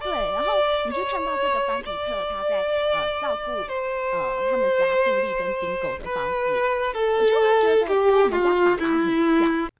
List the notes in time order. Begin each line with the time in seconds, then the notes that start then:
0.00 D5
0.90 C#5
1.85 D5
3.68 C5
6.05 B4
6.94 A4
7.87 G4
8.32 F4
8.79 E4